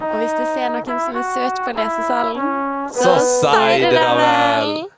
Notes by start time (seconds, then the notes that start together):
0.00 D#4
0.87 E4
1.14 F#4
1.76 E4
2.35 C#4
2.95 B3
3.49 A3
3.79 B3
4.07 C#4